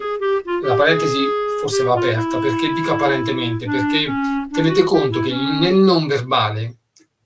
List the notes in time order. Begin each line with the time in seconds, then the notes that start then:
0.00 G#4
0.19 G4
0.44 F4
0.62 G4
0.85 G#4
1.69 G4
1.93 F4
2.13 E4
3.63 D4
4.03 C#4
4.50 D4
4.67 F#4
4.91 G4
5.10 E4
5.29 C#4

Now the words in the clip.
La parentesi forse va aperta, perché dico apparentemente, perché tenete conto che nel non verbale